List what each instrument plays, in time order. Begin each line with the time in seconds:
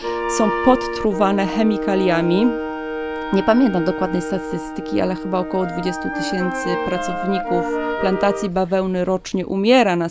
0.00 bassoon A#3, clarinet F4, oboe D5, flute A#5
1.07 bassoon D#3, clarinet D#4, oboe A#4, flute G5
5.32 bassoon D#4
5.58 flute F5
5.83 flute G5
6.10 bassoon D4
6.37 bassoon C4, oboe C5
6.63 bassoon A#3
6.92 bassoon G#3, flute F5
7.44 bassoon A#3, clarinet D4, oboe A#4
7.71 flute D#5
7.96 bassoon D#3, clarinet G4